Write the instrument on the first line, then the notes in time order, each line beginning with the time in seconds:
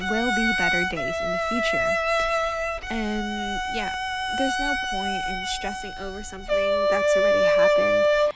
violin
0.00 F#5
0.96 E5
2.82 F#5
6.48 D5